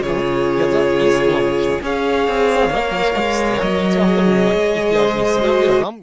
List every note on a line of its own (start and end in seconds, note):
0.00 1.79 C#3
0.00 1.81 F4
0.00 1.82 G#4
0.00 1.81 C#5
1.81 2.27 C#4
1.81 2.71 G#4
1.81 4.93 C#5
1.81 3.60 F5
2.27 2.70 C4
2.70 3.15 A#3
2.70 4.04 A#4
3.15 3.60 G#3
3.60 4.51 F#3
3.60 5.84 D#5
4.04 5.38 G#4
4.53 5.84 G#3
4.93 5.83 C5
5.40 5.84 F#4